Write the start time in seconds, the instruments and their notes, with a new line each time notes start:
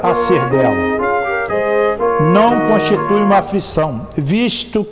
0.00 tuba A#3, trombone F4, horn A#4, trumpet C#5
0.48 tuba C4, trombone D#4, horn G#4, trumpet D#5
0.98 tuba C#4, trombone F4, trumpet F5
1.24 trombone G4, horn A#4
1.48 tuba G#3, trombone G#4, horn C5, trumpet D#5
1.98 tuba A#3, trombone F4, horn A#4, trumpet C#5
2.46 tuba D#3, trombone F#4, trumpet D#5
2.95 tuba A#3, trombone F4, trumpet C#5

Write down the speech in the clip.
a ser dela? Não constitui uma aflição, visto